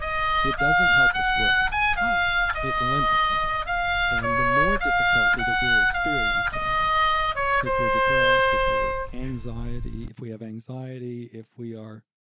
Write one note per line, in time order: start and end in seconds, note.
0.00 0.57 D#5
0.57 1.13 F5
1.13 1.70 F#5
1.71 1.96 G#5
1.96 2.53 F5
2.54 3.66 D#5
3.66 4.22 F5
4.22 4.78 C#5
4.80 5.36 F5
5.37 5.93 F#5
5.93 6.50 F5
6.52 7.35 D#5
7.35 7.63 C#5
7.65 9.06 C5